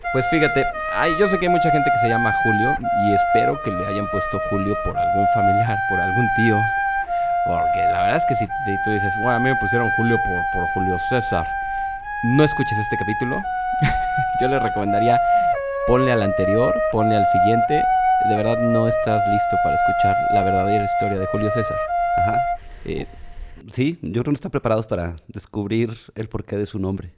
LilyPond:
\new Staff \with { instrumentName = "flute" } { \time 4/4 \tempo 4 = 85 f''4 dis''4 f''4 g''4 | f''4 dis''2 f''4 | g''2 f''2 | g''1~ |
g''4 gis''2 fis''4~ | fis''4 f''4 cis''4 dis''4 | f''4 fis''4 dis''4 f''4~ | f''2 dis''4 f''4 | }